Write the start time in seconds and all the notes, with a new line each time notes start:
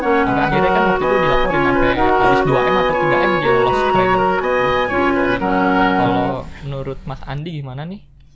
0.00 A#3 C#4 C#5 F#5
0.25 G#3 B4
0.50 F#3 F#4 A#4
0.99 B3 D#5 G#5
1.48 C#4 F4 C#5
1.74 B4
1.94 D#4 F#4 A#4 F#5
2.23 C#4
2.45 B3 D#5 G#5
2.92 F4 C#5
3.42 A#3 F#4 A#5
3.68 G#3 B4
3.92 F#3 C#5
4.17 A#4
4.40 B3 D#5 G#5
4.88 C#4 F4 C#5
5.15 B4
5.39 F#3 C#4 A#4 F#5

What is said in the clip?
Sampai akhirnya kan waktu itu dilaporin sampai habis 2 m atau 3 m dia lost trader. Oh gila. Gila banyak. kalau menurut Mas Andi gimana nih?